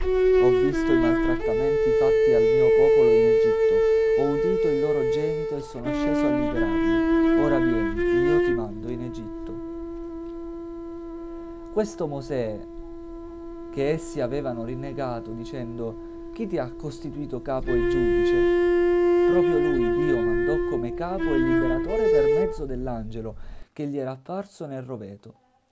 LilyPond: \new Staff \with { instrumentName = "viola" } { \time 4/4 \tempo 4 = 85 fis'4 e'4 a'2~ | a'1~ | a'16 d'4 e'2 f'8.~ | f'16 e'2.~ e'8.~ |
e'1~ | e'1~ | e'4 f'2.~ | f'2 e'4 a'4 | }